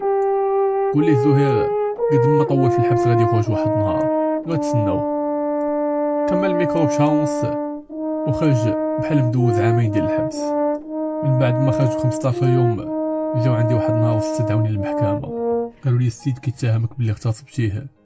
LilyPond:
\new Staff \with { instrumentName = "horn" } { \time 4/4 \tempo 4 = 122 g'2 gis'2 | ais'4 f'2 dis'4~ | dis'4 d'2.~ | d'1 |
dis'2. f'4 | dis'4 d'4 dis'2~ | dis'4 f'4 dis'2~ | dis'2 d'4 ais4 | }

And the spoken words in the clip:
قول ليه زهير قد ما طول في الحبس غادي يخرج واحد النهار. غتسناوه. كمل الميكرو بشهر ونص وخرج بحال مدوز عامين ديال الحبس. من بعد ما خرج 15 يوم جاو عندي واحد النهار واستدعوني للمحكمة. قالوا لي السيد كيتهمك باللي اغتصبتيه